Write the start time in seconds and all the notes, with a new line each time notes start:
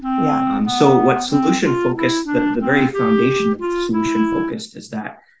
0.00 C4
0.62 B3
1.27 C4
1.62 F4
1.94 E4
2.24 D4
2.58 C4
2.91 G4
3.58 F4
3.90 E4